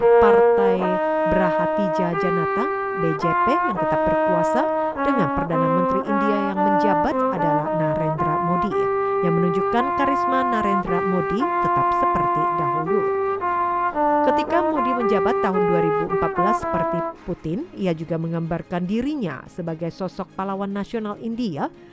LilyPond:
\new Staff \with { instrumentName = "trombone" } { \time 4/4 \tempo 4 = 112 ais4. dis'2~ dis'8 | g'2 f'4 dis'4~ | dis'4~ dis'16 cis'4 c'4 cis'8.~ | cis'16 d'4 c'8 d'8 dis'4 f'8.~ |
f'16 g'2 f'4.~ f'16~ | f'16 g'4 f'2~ f'8. | g'4 f'4 d'4 dis'8 f'8 | g'4 gis'4 g'8 f'8 e'4 | }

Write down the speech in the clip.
Partai Brahatija Janata BJP yang tetap berkuasa dengan Perdana Menteri India yang menjabat adalah Narendra Modi yang menunjukkan karisma Narendra Modi tetap seperti dahulu. Ketika Modi menjabat tahun 2014 seperti Putin, ia juga menggambarkan dirinya sebagai sosok pahlawan nasional India